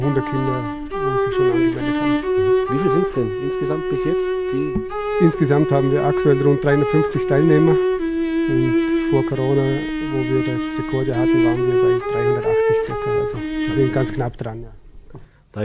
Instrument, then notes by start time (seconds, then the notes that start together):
viola
0.01 D4
0.90 G4
1.32 F#4
1.52 E4
1.79 D4
2.22 F#4
2.66 G4
3.13 F#4
4.90 G#4
5.33 F#4
6.68 G#4
7.13 F#4
7.99 E4
9.34 D#4
11.13 E4
11.55 F#4
12.00 G#4
12.42 A4
12.89 G#4
13.36 D#4